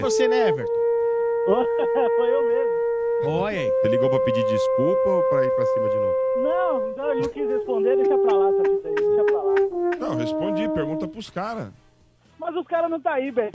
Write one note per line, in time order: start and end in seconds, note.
0.00 0.59 A4
0.59 3.53 A#4
3.54 7.02 C5
7.02 7.32 A#4
7.35 7.65 G#4
7.65 8.82 G4
8.84 9.40 G#4
9.40 9.70 G4
9.71 9.97 F4
9.97 11.14 D#4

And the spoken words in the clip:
você, né, Everton? foi eu mesmo. Oi. Você ligou pra pedir desculpa ou pra ir pra cima de novo? Não, não, ele não quis responder, deixa pra lá essa fita aí, deixa pra lá. Não, respondi, pergunta pros caras. Mas os caras não tá aí, velho.